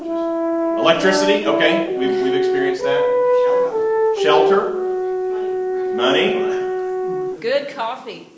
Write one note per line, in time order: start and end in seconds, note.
0.00 0.92 E4
0.97 1.40 D4
1.40 1.86 E4
1.86 2.78 F#4
2.79 3.71 B4
3.71 4.17 A4
4.17 4.61 G4
4.61 7.38 F#4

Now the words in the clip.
Electricity. Electricity, okay. We've, we've experienced that. Shelter. Shelter. Money. Good coffee.